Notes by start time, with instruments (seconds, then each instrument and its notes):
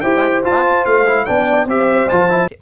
0.00 tuba E4, trombone G4, horn C5, trumpet G5
0.44 trombone F4, tuba F4, trumpet A5
0.85 tuba A3, trumpet F5
1.06 trombone E4
1.25 tuba B3, trombone D4, horn D5, trumpet G5
1.65 tuba C4, trombone G4, horn C5, trumpet E5
2.09 tuba F3, trombone F4, trumpet A5
2.29 trombone E4